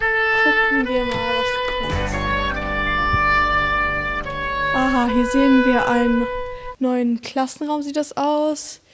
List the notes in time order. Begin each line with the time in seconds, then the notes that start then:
0.00 A4
0.85 B4
2.12 C#5
2.54 D5
4.24 C#5
5.07 B4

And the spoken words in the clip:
Gucken wir mal, was drin ist. Aha, hier sehen wir einen neuen Klassenraum, sieht das aus.